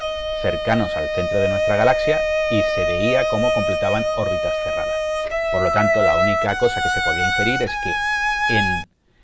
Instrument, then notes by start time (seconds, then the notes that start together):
violin
0.00 D#5
5.30 E5
6.48 F#5
7.66 G#5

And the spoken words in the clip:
cercanos al centro de nuestra galaxia y se veía cómo completaban órbitas cerradas. Por lo tanto, la única cosa que se podía inferir es que en